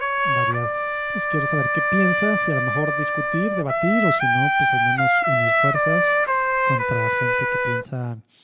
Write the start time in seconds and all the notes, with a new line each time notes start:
0.00 C#5
0.53 D5
3.68 E5
4.20 G5
4.97 F5
5.23 E5
5.74 D5
6.27 C5
6.79 B4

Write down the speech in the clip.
Varias, pues quiero saber qué piensas y a lo mejor discutir, debatir o si no, pues al menos unir fuerzas contra gente que piensa,